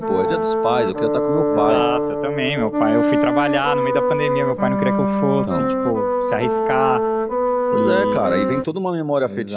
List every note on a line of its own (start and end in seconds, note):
0.00 0.91 A3
0.93 2.71 D3
2.71 3.62 D4
3.63 4.54 B3
4.57 5.48 G3
5.48 5.93 C4
5.93 6.38 B3
6.39 7.28 A3
7.28 8.19 B3
8.21 8.64 C4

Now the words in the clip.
Pô, é, É. dia dos pais, eu queria estar com meu pai. Exato, eu também. Meu pai, eu fui trabalhar no meio da pandemia, meu pai não queria que eu fosse, Então. tipo, se arriscar. Pois E- é, cara, aí vem toda uma memória Exato.